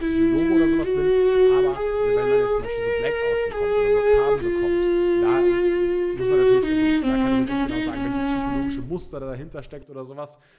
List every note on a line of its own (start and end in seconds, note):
0.00 0.84 E4
0.84 1.72 F#4
1.75 2.63 G#4
2.63 3.51 A#4
3.51 4.40 G#4
4.40 6.16 F4
6.18 6.63 F#4
6.63 7.02 D#4
7.02 7.46 C4
7.48 7.69 C#4
7.69 7.91 D#4
7.94 8.82 C#4